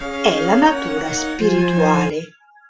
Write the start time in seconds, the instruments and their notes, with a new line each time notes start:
0.00 cello C#4, viola G#4, violin C#5 F5
0.67 cello A#3, viola C#4, violin F#5
1.05 viola D#4
1.39 cello F3, viola F4, violin C5 G#5
1.75 viola D#4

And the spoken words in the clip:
è la natura spirituale.